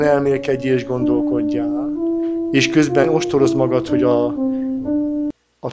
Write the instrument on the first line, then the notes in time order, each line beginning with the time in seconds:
tuba
0.00 C#4
0.98 D4
1.95 E4
2.88 F4
3.38 E4
3.88 D4
4.35 C4
4.84 D4